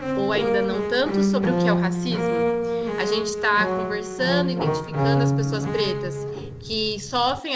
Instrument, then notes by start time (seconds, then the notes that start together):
double bass
0.00 C4
0.38 A#3
0.72 G#3
1.10 G3
1.44 F3
2.16 A#3
2.87 G#3
3.57 F#3
4.23 F3
4.64 D#3
4.95 C#3
5.64 G#3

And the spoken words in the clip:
ou ainda não tanto, sobre o que é o racismo. A gente está conversando, identificando as pessoas pretas que sofrem